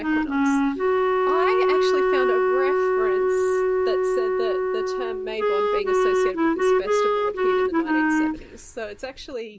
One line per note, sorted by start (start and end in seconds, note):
0.00 0.25 D#4
0.26 0.75 C#4
0.75 5.34 F#4
5.37 5.83 G#4
5.83 6.32 F#4
6.34 6.55 E4
6.55 6.80 F#4
6.83 7.33 G#4
7.33 7.70 F#4
7.70 7.82 E4
7.83 8.33 D#4